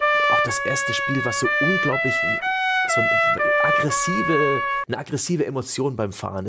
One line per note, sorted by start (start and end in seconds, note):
0.00 0.47 D5
0.47 1.43 C#5
1.43 1.92 D5
1.92 2.40 E5
2.41 2.88 F#5
2.88 3.36 E5
3.38 3.86 D5
3.88 4.84 C#5